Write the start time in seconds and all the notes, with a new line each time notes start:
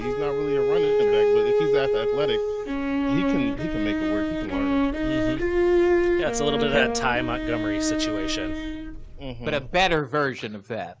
0.00 G#4
2.66 C#4
3.58 D#4
4.49 C#4
4.93 D#4
5.39 F4
6.25 A#3
7.15 D#4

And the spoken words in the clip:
He's not really a running back, but if he's athletic, he can, he can make it work. He can learn. Mm-hmm. Yeah, it's a little bit of that Ty Montgomery situation. Mhm. But a better version of that.